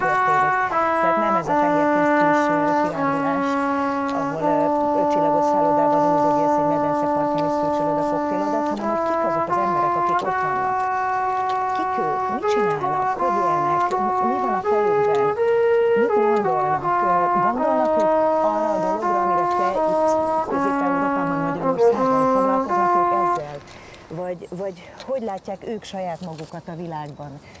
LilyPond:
\new Staff \with { instrumentName = "trombone" } { \time 4/4 \tempo 4 = 82 fis'4 e'4 d'2 | cis'2 d'2~ | d'1 | e'4 f'4 fis'2~ |
fis'4 gis'8 fis'8 f'4 fis'4 | gis'4 ais'4 gis'8 fis'8 f'4 | dis'2 f'4 dis'4 | cis'4. c'16 ais16 c'4 f'4 | }